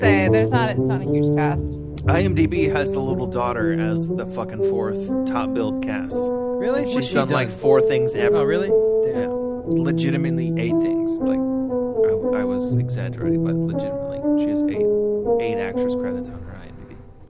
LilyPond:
\new Staff \with { instrumentName = "tuba" } { \time 4/4 \tempo 4 = 118 g,8 a,8 b,8 c8 d4 d,4 | g,4 g4 fis4 e4 | fis4 g4 c'2 | b2 fis4 a4 |
gis4 a4 b4 e4~ | e4 e'4 c'4 b8 a8 | b4 b,4 e4 cis'4 | d'4 gis4 ais4 b4 | }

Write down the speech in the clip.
say there's not. It's not a huge cast. IMDb has the little daughter as the fucking fourth top billed cast. really? And What's she's she done, like four things ever. Oh, really? Damn. Yeah, legitimately eight things. Like I, I was exaggerating, but legitimately, she has eight eight actress credits on her IMDb.